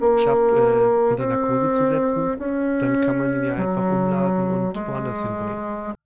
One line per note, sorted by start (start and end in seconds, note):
0.00 1.17 A#3
1.17 2.37 C4
2.38 3.57 C#4
3.57 4.73 F#3
4.73 5.93 G#3